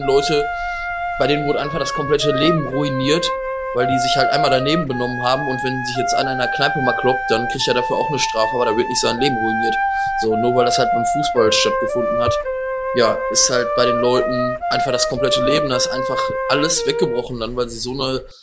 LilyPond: \new Staff \with { instrumentName = "flute" } { \time 4/4 \tempo 4 = 111 f''2. cis''4 | dis''8. cis''16 c''2 f''4~ | f''8 dis''8 gis''2 f''8 g''8~ | g''2 a''2~ |
a''4 g''2 f''4~ | f''4 c''4 d''4 c''4~ | c''4 d''4 dis''4 f''8 dis''8 | d''4 c''2 ais'4 | }